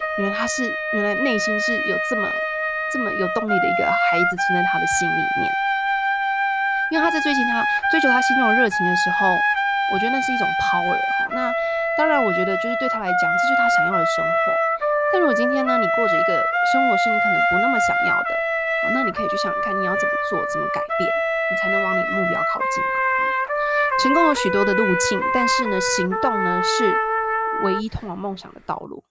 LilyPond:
\new Staff \with { instrumentName = "trumpet" } { \time 4/4 \tempo 4 = 69 dis''1 | f''4 g''2. | gis''4 g''4 gis''4 g''4~ | g''4 e''2 f''4 |
e''4 d''4 e''4 f''4~ | f''4 e''4 d''2 | e''2 c''4 d''8 c''8 | b'4 c''8 b'8 a'2 | }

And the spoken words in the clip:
原来他是原来内心是有这么这么有动力的一个孩子存在他的心里面，因为他在追寻他追求他心中的热情的时候。我觉得那是一种 power 哈，那 当然，我觉得就是对他来讲，这就是他想要的生活。但如果今天呢，你过着一个生活是你可能不那么想要的，好，那你可以去想想看，你要怎么做，怎么改变，你才能往你的目标靠近嘛。成功有许多的路径，但是呢，行动呢是唯一通往梦想的道路。